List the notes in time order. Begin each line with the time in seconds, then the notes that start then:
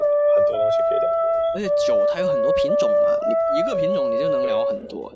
0.00 D5
0.52 E5
1.63 D5
2.16 C#5
2.68 D5
3.20 E5
3.71 C#5